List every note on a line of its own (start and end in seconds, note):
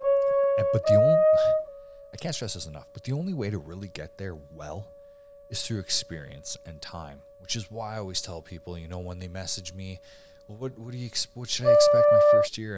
0.00 0.83 C#5
0.83 1.64 D#5
1.64 11.63 C#5
11.63 12.46 D5